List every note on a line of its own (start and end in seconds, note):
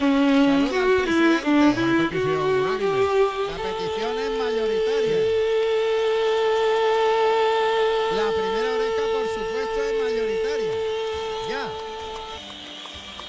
0.00 0.71 C#4
0.71 1.06 F#4
1.06 1.41 E4
1.43 1.76 D4
1.76 2.11 E4
2.12 2.80 F#4
2.80 3.51 G4
3.56 12.38 A4